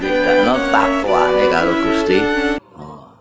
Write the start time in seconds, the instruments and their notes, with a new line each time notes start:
0.00 cello B3, viola D4, violin B4 G5
0.52 cello A#3, viola C#4, violin C#5 F#5
0.79 violin E5
1.04 cello B3, viola F#4, violin B4 D5
1.55 cello C#4, viola E4, violin E5
1.82 violin A4
2.06 viola D4, cello D4, violin F#5
2.32 viola C#4